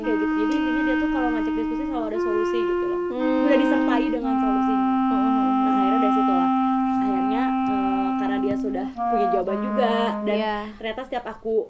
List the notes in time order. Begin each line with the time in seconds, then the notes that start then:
0.00 D#4
2.11 F4
3.15 D#4
4.19 C4
8.94 A#3
9.43 G#3